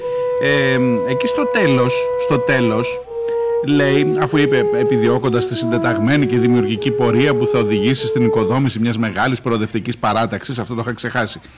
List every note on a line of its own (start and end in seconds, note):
0.00 3.06 B4
3.06 3.68 A#4
3.68 4.29 F#4
4.29 5.20 G#4
5.21 5.50 F#4
5.50 6.11 E4
6.12 6.73 F#4
6.74 7.96 G#4
7.98 8.59 A4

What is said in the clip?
ε, εκεί στο τέλος, στο τέλος λέει, αφού είπε επιδιώκοντας τη συντεταγμένη και δημιουργική πορεία που θα οδηγήσει στην οικοδόμηση μιας μεγάλης προοδευτικής παράταξης, αυτό το είχα ξεχάσει,